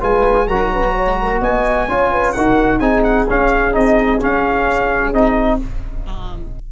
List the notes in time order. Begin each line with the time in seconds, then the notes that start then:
0.00 G#3 F4 B4 G#5
0.47 F#3 F#4 A#4 A#5
0.73 B4
0.93 C#5
1.21 A#4
1.40 B3 D#5 G#5
1.87 C#4 F4 C#5
2.11 B4
2.32 D#4 F#4 A#4 F#5
2.79 C4 D#4 G#4 G#5
3.03 F#5
3.28 C#4 F5
3.71 C4 D#4 D#5
4.20 C#4 F5
5.13 C4 D#4 D#5